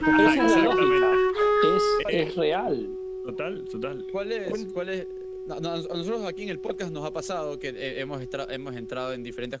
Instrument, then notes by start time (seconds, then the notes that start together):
clarinet
0.01 D#4
0.36 E4
0.67 F#4
1.34 G#4
2.02 F#4